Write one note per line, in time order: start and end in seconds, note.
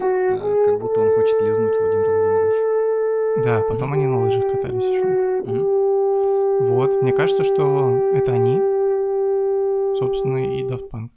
0.00 0.39 F#4
0.40 0.79 G#4
0.80 3.91 A4
3.91 4.66 G4
4.66 5.44 F#4
5.47 10.91 G4